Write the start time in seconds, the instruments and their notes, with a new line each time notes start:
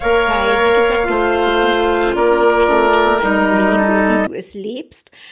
0.00 bassoon A#3, clarinet A#4, oboe C#5, flute F5
1.03 bassoon A3, clarinet F4
1.10 oboe C5
2.14 bassoon A#3, oboe A#4, flute D5
2.67 bassoon A3
3.22 bassoon G3, clarinet D#4, flute D#5
3.76 oboe A4